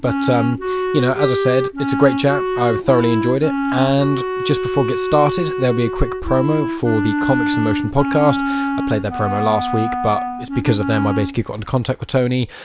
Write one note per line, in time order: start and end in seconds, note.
0.00 0.57 C#4
0.57 1.13 F#4
1.13 1.70 G4
1.72 2.25 C#4
2.25 2.81 F#4
2.83 3.38 E4
3.38 3.94 C#4
3.96 6.23 F#4
6.23 6.80 E4
6.81 7.92 D4
7.92 9.06 C#4
9.06 10.47 B3
10.47 10.61 C#4
10.62 10.75 D4
10.75 11.31 C#4